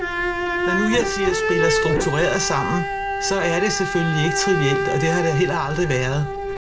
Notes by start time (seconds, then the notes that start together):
0.00 F4
1.01 G4
1.30 A4
2.00 G4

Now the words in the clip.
Når nu jeg siger spiller struktureret sammen, så er det selvfølgelig ikke trivielt, og det har det heller aldrig været.